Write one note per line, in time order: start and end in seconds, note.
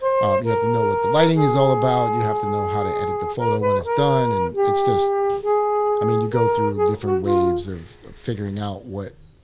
0.00 0.43 C5
0.43 1.33 A#4
1.33 3.36 G#4
3.37 3.59 A#4
3.59 3.82 B4
3.84 4.51 A#4
4.52 5.41 G4
5.41 6.30 G#4
6.30 6.73 A#4
6.73 6.96 G#4
7.01 7.21 F#4
7.21 7.66 F4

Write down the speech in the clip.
um, you have to know what the lighting is all about. You have to know how to edit the photo when it's done, and it's just, I mean, you go through different waves of, of figuring out what,